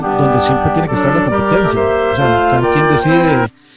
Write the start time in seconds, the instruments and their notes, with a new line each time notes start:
0.00 bassoon G2, clarinet B3, oboe D4, flute G4
0.86 bassoon F#3, clarinet D4, oboe A4, flute D5
1.30 bassoon G3, clarinet G4, oboe A#4
1.62 bassoon A3
1.74 bassoon A#3, oboe C5, flute E5
2.17 bassoon A3, clarinet F4, flute F5
2.61 bassoon A#3, oboe D5, flute G5
3.02 bassoon C4, clarinet E4, oboe C5
3.26 oboe A#4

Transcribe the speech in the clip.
donde siempre tiene que estar la competencia. O sea, cada quien decide